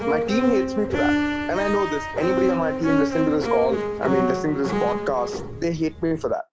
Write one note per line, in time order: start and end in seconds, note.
0.00 0.28 A#3
0.28 0.90 C4
0.93 1.53 D4
1.53 2.16 D#4
2.20 2.83 C4
2.83 3.10 C#4
3.10 3.41 C4
3.44 3.72 A#3
3.72 4.03 G#3
4.06 4.69 F#3
4.70 5.33 G#3